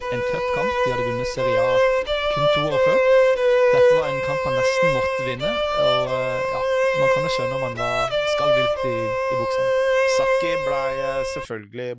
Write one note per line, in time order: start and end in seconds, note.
0.00 1.35 B4
1.37 2.04 C5
2.06 2.70 D5
2.70 3.36 C5
3.36 4.02 B4
4.02 5.37 C5
5.40 6.06 D5
6.06 7.75 C5
7.76 8.10 E5
8.10 8.76 D5
8.76 11.45 C5